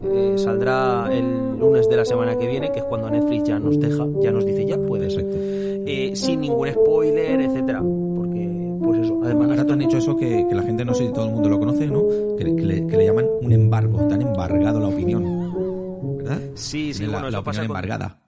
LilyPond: \new Staff \with { instrumentName = "tuba" } { \time 4/4 \tempo 4 = 116 g2 c'4 a4 | b4 cis'4 d'4 d4 | g1 | c'8 ais8 a4 c'4 f4~ |
f4 e'4 d'4 e'4 | f'4 b8 cis'8 d'4 gis4 | e4 a4 a,4 d'8 cis'8 | d'4 f4 fis4 cis4 | }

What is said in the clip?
eh, saldrá el lunes de la semana que viene, que es cuando Netflix ya nos deja, ya nos dice, ya puedes. Perfecto. Eh, sin ningún spoiler, etcétera. Porque, pues eso, además... Ahora te han hecho eso que, que la gente, no sé si todo el mundo lo conoce, ¿no? Que, que le, que le llaman un embargo. Te han embargado la opinión. ¿Verdad? Sí, sí, la, bueno, la eso pasa con- embargada.